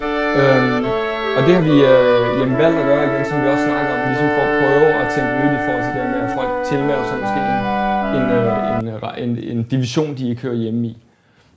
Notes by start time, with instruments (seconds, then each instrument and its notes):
0.00 bassoon D4, clarinet A4, oboe D5, flute F#5
0.81 bassoon A3, oboe C#5, flute E5
1.22 clarinet G4
1.60 bassoon B3, oboe B4, flute D5
1.67 clarinet F#4
2.46 bassoon C#4, clarinet E4, oboe A4, flute E5
3.28 bassoon D4, clarinet D4, flute F#5
4.12 bassoon D3
4.91 bassoon D4
5.96 bassoon C#4
6.36 bassoon B3, oboe B4
6.79 bassoon A3
7.19 bassoon G3, flute G5
7.62 flute F#5
8.00 clarinet C#4, flute E5
8.42 clarinet B3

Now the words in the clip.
Øhm, og det har vi øh, jamen, valgt at gøre igen, som vi også snakker om, ligesom for at prøve at tænke nyt i forhold til det her med, at folk tilmelder sig måske en, en, øh, en, en, en division, de ikke hører hjemme i.